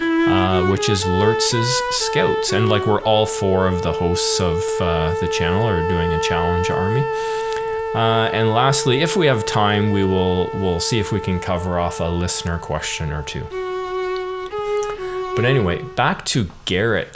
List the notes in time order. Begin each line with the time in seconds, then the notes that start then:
0.00 E4
0.50 F#4
0.75 G#4
1.00 A4
1.50 B4
1.99 A4
2.48 F#4
3.01 A4
13.50 F#4
14.50 G#4
14.97 F#4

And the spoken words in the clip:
uh, which is Lurtz's Scouts. And like we're all four of the hosts of uh, the channel are doing a challenge army. Uh, and lastly, if we have time, we will we'll see if we can cover off a listener question or two. But anyway, back to Garrett.